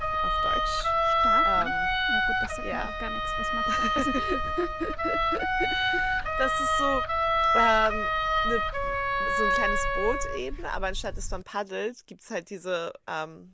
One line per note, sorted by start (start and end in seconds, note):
0.00 0.83 D#5
0.83 1.65 E5
1.65 2.48 F#5
2.48 4.97 D#5
4.97 5.39 E5
5.39 6.22 F#5
6.24 7.08 D#5
7.08 7.89 E5
7.89 8.72 D#5
8.72 10.39 C#5